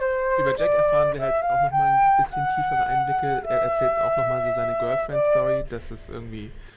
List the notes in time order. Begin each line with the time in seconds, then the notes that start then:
0.00 C5
0.57 D5
1.18 E5
1.41 F5
1.71 G5
2.30 F#5
3.43 E5
5.10 D5